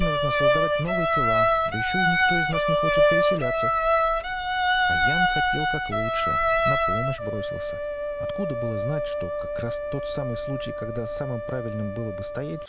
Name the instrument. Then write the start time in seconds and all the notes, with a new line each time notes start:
violin
0.00 D5
0.87 E5
1.71 F#5
2.52 D5
3.40 E5
4.23 F#5
5.91 E5
7.18 D5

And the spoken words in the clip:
нужно создавать новые тела, да еще и никто из нас не хочет переселяться. А Ян хотел как лучше, на помощь бросился. Откуда было знать, что как раз тот самый случай, когда самым правильным было бы стоять в